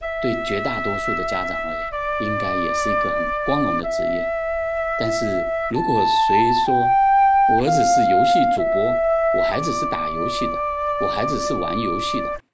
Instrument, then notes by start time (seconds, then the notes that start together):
flute
0.01 E5
1.91 D5
3.82 E5
5.73 A5
6.66 G5
7.64 F5
8.58 E5
9.52 D5